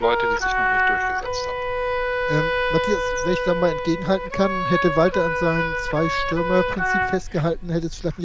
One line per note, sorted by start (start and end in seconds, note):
0.00 0.40 A#4
0.40 1.22 F#4
1.23 4.30 B4
4.30 5.12 C#5
5.12 5.94 B4
5.94 6.35 C#5
6.35 6.76 B4
6.77 7.18 F#4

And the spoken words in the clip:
Leute, die sich noch nicht durchgesetzt haben. Ähm, Matthias, wenn ich da mal entgegenhalten kann, hätte Walter an seinem Zwei-Stürmer-Prinzip festgehalten, hätte es vielleicht einen